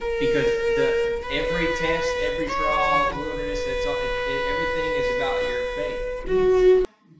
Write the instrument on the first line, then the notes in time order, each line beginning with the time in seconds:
viola
0.01 A#4
1.22 B4
2.48 C#5
3.12 B4
6.27 F#4